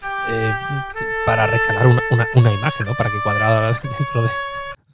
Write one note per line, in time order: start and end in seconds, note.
0.02 0.94 G4
0.94 2.36 A4
2.36 2.84 C#5
2.84 3.80 D5
3.83 4.75 C#5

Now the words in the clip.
eh, para rescalar una, una, una, imagen, ¿no? Para que cuadrara dentro de,